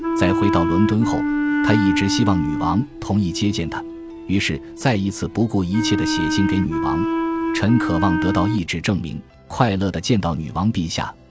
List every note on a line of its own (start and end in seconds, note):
0.00 0.95 E4
0.97 2.86 D4
2.86 5.70 E4
5.70 6.65 D#4
6.68 7.64 E4
7.64 8.58 D#4